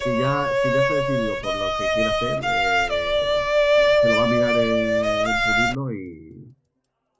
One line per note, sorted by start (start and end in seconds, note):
0.00 1.43 C#5
1.43 2.39 D#5
2.42 2.89 F5
2.89 5.02 D5
5.02 5.25 D#5
5.25 5.73 F5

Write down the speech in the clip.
si ya, si ya se ha decidido por lo que quiere hacer, eh, se lo va a mirar en pulirlo y,